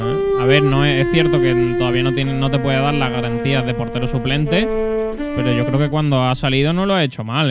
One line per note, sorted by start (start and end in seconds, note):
0.00 0.73 G4
0.73 2.21 F4
2.24 4.45 A#3
4.45 5.17 A3
5.17 5.91 D4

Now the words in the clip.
¿eh? A ver, no es, es cierto que todavía no, tiene, no te puede dar las garantías de portero suplente, pero yo creo que cuando ha salido no lo ha hecho mal.